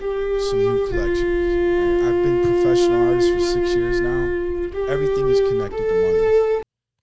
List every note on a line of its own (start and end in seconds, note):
0.00 0.90 G4
0.90 4.71 F4
4.73 5.68 G4
5.71 6.63 A4